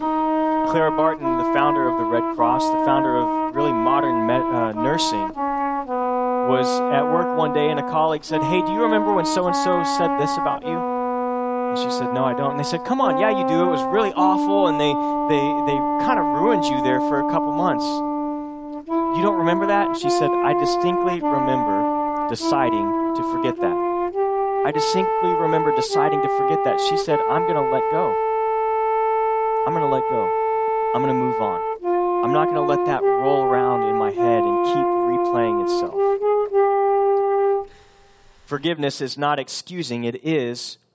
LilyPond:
\new Staff \with { instrumentName = "saxophone" } { \time 4/4 \tempo 4 = 51 dis'4 e'4 dis'4 e'4 | dis'8 cis'8 b2 dis'4 | cis'4 b2 c'4 | d'1 |
e'4 f'4 d'4 e'4 | f'8 g'8 a'4 g'4 a'4~ | a'2. f'4 | g'4 f'4. g'16 gis'16 g'4 | }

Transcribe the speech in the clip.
Clara Barton, the founder of the Red Cross, the founder of really modern me- uh, nursing, was at work one day and a colleague said, Hey, do you remember when so and so said this about you? And she said, No, I don't. And they said, Come on, yeah, you do. It was really awful, and they, they, they kind of ruined you there for a couple months. You don't remember that? And she said, I distinctly remember deciding to forget that. I distinctly remember deciding to forget that. She said, I'm going to let go. I'm going to let go. I'm going to move on. I'm not going to let that roll around in my head and keep replaying itself. Forgiveness is not excusing, it is